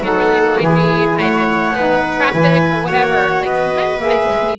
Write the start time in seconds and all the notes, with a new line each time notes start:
0.00 F#3 D#4 A4 F#5
0.60 E3 E4 G#4 G#5
1.17 A3 C#5 F#5
1.72 B3 D#4 B4
2.31 E3 E4 G#5
2.85 A#3 F#4 C#5 F#5
3.44 B3 B4 D#5
3.98 A#3 G#4 E5
4.28 G#3